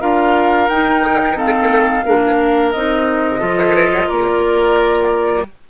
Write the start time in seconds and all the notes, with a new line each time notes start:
0.00 D4 F4 A#4 F5
0.68 D#4 G5
1.36 C4 A4 F5
2.05 A#3 D4 A#4
2.71 C4 D#4 D#5
3.39 F3 F4 A4
4.07 A#3 A#4 D5